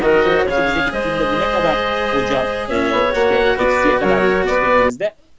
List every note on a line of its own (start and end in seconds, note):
0.00 0.44 D#3
0.00 0.47 F#4
0.00 0.24 A#4
0.00 0.45 D#5
0.24 0.44 C5
0.44 0.92 C#3
0.44 3.12 G#4
0.44 0.89 C#5
0.44 0.92 F5
0.92 2.68 G#3
0.92 2.67 C5
0.92 2.68 D#5
2.67 2.91 C#4
2.67 3.56 C#5
2.67 3.13 E5
2.91 3.13 B3
3.12 3.56 A#3
3.12 4.89 F#4
3.12 3.58 F#5
3.56 4.00 B3
3.56 4.01 B4
3.56 4.00 D5
4.00 4.47 F#3
4.00 4.45 A#4
4.00 4.44 C#5
4.46 4.90 B3
4.46 4.90 B4
4.46 4.90 D5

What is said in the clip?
ben 2018'e gittiğimde bu ne kadar hocam e, işte eksiye kadar gitmiş dediğimizde